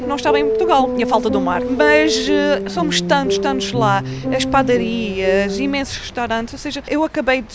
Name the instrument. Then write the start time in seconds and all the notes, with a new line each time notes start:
tuba
0.00 B3
0.26 A3
0.76 B3
1.28 C4
1.52 B3
1.76 A3
2.26 G3
2.75 F3
3.24 G3
3.73 C3
4.23 C4
4.74 F#3
5.22 G3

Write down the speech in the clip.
que não estava em Portugal e a falta do mar. Mas uh, somos tantos, tantos lá, as padarias, imensos restaurantes, ou seja, eu acabei de